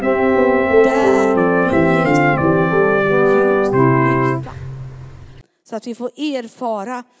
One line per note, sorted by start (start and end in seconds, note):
0.00 3.03 C4
0.00 0.34 C4
0.00 0.69 G4
0.00 1.36 E5
0.35 0.69 B3
0.69 1.02 A3
0.69 1.70 A4
1.02 1.35 G3
1.35 1.69 F3
1.35 1.70 D5
1.71 2.04 E3
1.71 2.04 G4
1.71 2.05 E5
2.04 2.37 D3
2.04 2.39 F4
2.04 2.37 F5
2.37 2.71 E3
2.37 2.69 G4
2.37 3.71 D5
2.69 3.72 G3
2.69 3.03 A4
3.05 3.74 B3
3.05 4.39 G4
3.72 4.39 C3
3.72 4.41 E4
3.72 4.40 C5